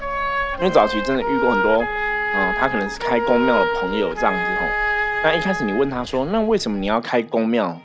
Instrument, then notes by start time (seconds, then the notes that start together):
oboe
0.00 C#5
0.58 C5
1.20 A#4
1.78 G#4
2.99 A#4
4.15 G#4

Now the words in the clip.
因为早期真的遇过很多，嗯，他可能是开公庙的朋友这样子吼。那一开始你问他说，那为什么你要开公庙？